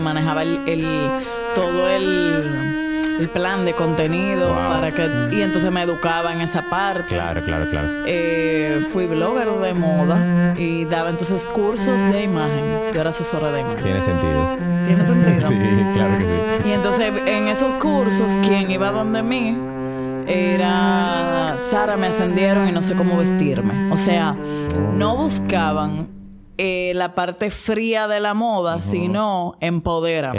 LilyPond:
\new Staff \with { instrumentName = "cello" } { \time 4/4 \tempo 4 = 74 cis'4 c'8 ais8 c'8 d'8 dis'4 | ais4 c'4 d'8 dis'8 f'4~ | f'4 d'4 dis'4 a4 | f4 ais4. g8 a4 |
ais4 c'4 f4 g4 | a8 b8 c'4 g4 c4~ | c4 g4 c'8 b8 a8 g8 | fis4 g4 d4 g,4 | }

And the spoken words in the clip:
manejaba el, el- todo el, el plan de contenido Wow. para que y entonces me educaba en esa parte. Claro, claro, claro. Eh, fui blogger de moda y daba entonces cursos de imagen. Yo era asesora de imagen. Tiene sentido. ¿Tiene sentido? sí, claro que sí. Y entonces en esos cursos, quien iba donde mí era Sara, me ascendieron y no sé cómo vestirme. O sea, Oh. no buscaban eh, la parte fría de la moda, sino empodérame.